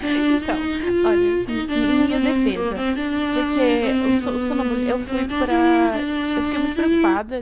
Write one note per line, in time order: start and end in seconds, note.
0.02 0.41 D4
0.41 0.82 D#4
0.82 1.45 F4
1.48 1.68 D#4
1.68 2.09 D4
2.09 2.51 C4
2.55 2.75 A#3
2.75 2.96 C4
2.96 3.80 D4
3.81 4.21 C4
4.21 5.05 B3
5.07 5.28 C4
5.29 5.49 D4
5.49 5.91 E4
5.92 6.75 D4
6.75 7.18 E4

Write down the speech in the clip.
então, olha, em minha defesa, porque o, o sonambulismo, eu fui pra... Eu fiquei muito preocupada,